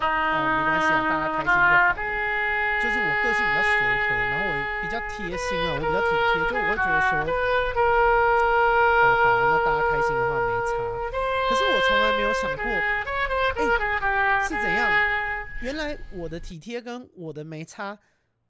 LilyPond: \new Staff \with { instrumentName = "oboe" } { \time 4/4 \tempo 4 = 124 dis'2. f'4 | gis'1~ | gis'2. b'4 | ais'4. gis'8 fis'4 b'4 |
ais'1~ | ais'2. c''4~ | c''2 gis'4 cis''8 c''8 | ais'8 gis'8 g'4 gis'2 | }